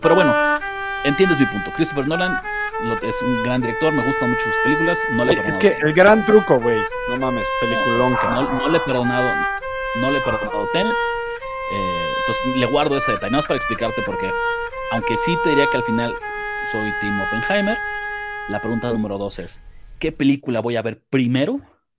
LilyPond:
\new Staff \with { instrumentName = "oboe" } { \time 4/4 \tempo 4 = 100 d'4 g'2~ g'8 fis'8 | gis'8 a'8 b'4 a'2~ | a'2 g'4 a'8 b'8 | c''2 b'4 g'4 |
c''4. ais'4. c''4~ | c''4. d''8 dis''8 d''8 c''8 ais'8~ | ais'8 c''8 ais'2 gis'4~ | gis'1 | }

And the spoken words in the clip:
Pero bueno, entiendes mi punto. Christopher Nolan es un gran director, me gustan mucho sus películas. No le he perdonado. Es que el gran truco, güey. No mames, peliculonca. No, no, le he perdonado, no le he perdonado Tenet. Eh, entonces le guardo ese detalle, nada más para explicarte por qué. Aunque sí te diría que al final soy Tim Oppenheimer, la pregunta número dos es, ¿qué película voy a ver primero?